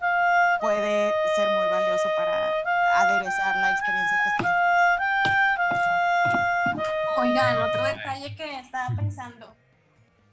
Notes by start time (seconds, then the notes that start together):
0.00 F5
0.59 D#5
2.64 F5
3.24 G5
3.80 G#5
4.42 F5
4.98 G5
5.57 F5
6.76 D#5